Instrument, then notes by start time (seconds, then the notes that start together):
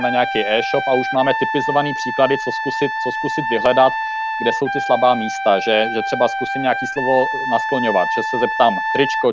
trumpet
0.00 G5
1.17 A5
4.65 G5
6.95 A5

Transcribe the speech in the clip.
na nějaký e-shop a už máme typizovaný příklady, co zkusit, co zkusit vyhledat, kde jsou ty slabá místa, že, že třeba zkusím nějaký slovo naskloňovat, že se zeptám tričko